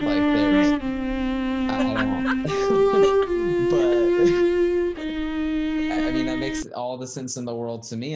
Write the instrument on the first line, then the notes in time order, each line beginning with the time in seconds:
viola
0.00 D4
0.80 C4
2.47 G4
3.27 F4
4.97 D#4